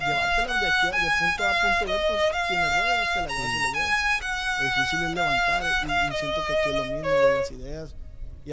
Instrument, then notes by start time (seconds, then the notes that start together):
violin
0.00 F5
0.48 F#5
0.92 G#5
1.37 F5
1.87 D#5
2.32 F5
3.28 A#5
3.74 G#5
4.21 F#5
5.16 F5
5.61 F#5
5.88 F5
6.10 D#5
7.03 C#5